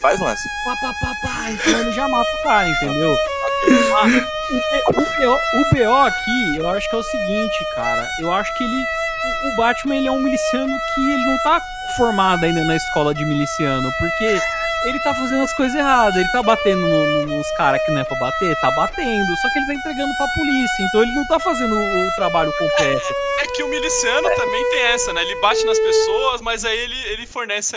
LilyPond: \new Staff \with { instrumentName = "violin" } { \time 4/4 \tempo 4 = 73 gis''2 dis''4 f''8 dis''8 | cis''4 dis''4 e''4 fis''4 | dis''4. e''16 fis''16 e''2 | dis''4 e''4 fis''2 |
e''2. fis''4 | d''4 dis''4 e''4 g''4 | fis''2 e''4 d''4 | cis''8 b'2~ b'8 a'4 | }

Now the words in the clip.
faz, Lance? Pá, pá, pá, pá, então ele já mata o cara, entendeu? Okay. Ah, o, BO, o BO aqui, eu acho que é o seguinte, cara. Eu acho que ele o Batman ele é um miliciano que ele não tá formado ainda na escola de miliciano, porque ele tá fazendo as coisas erradas, ele tá batendo no, no, nos caras que não é pra bater, tá batendo, só que ele tá entregando pra polícia, então ele não tá fazendo o, o trabalho completo. É, é, que o miliciano é. também tem essa, né? Ele bate nas pessoas, mas aí ele, ele fornece